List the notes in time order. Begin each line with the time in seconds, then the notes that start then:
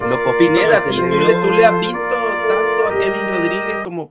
0.00 A#3 F4 A#4 D5
0.95 F3 A4 C5
1.92 A#3 A#4 D5
2.41 A3
2.88 G3 G4 D#5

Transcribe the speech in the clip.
lo poquito Pineda, ¿a que se le tú, vio- le, tú le has visto tanto a Kevin Rodríguez como